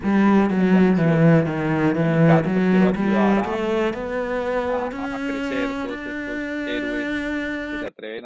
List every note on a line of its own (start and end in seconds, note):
0.03 0.50 G3
0.50 0.97 F#3
0.97 1.46 E3
1.46 1.95 D#3
1.95 2.44 E3
2.45 2.94 F#3
2.95 3.44 G3
3.44 3.93 A3
3.93 4.91 B3
4.91 5.89 C#4
5.89 7.86 D4